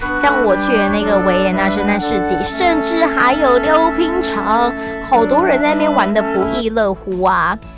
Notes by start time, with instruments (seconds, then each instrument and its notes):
0.00 bassoon B3, clarinet D4, oboe F#4, flute B4
0.23 bassoon A3
0.47 bassoon G3, oboe G4
0.75 flute C#5
0.99 bassoon F#3, oboe A4, flute D5
1.51 bassoon G3, oboe B4, flute E5
1.75 flute F#5
1.87 flute G5
1.97 bassoon D3, oboe A4, flute F#5
2.48 bassoon A3, clarinet C#4, flute E5
5.11 bassoon F#3, clarinet D4, flute D5
5.39 flute E5
5.62 bassoon G3, oboe B4
6.11 bassoon A3, clarinet C#4, oboe A4
6.38 oboe E4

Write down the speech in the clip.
像我去的那个维也纳圣诞市集，甚至还有溜冰场，好多人在那边玩得不亦乐乎啊。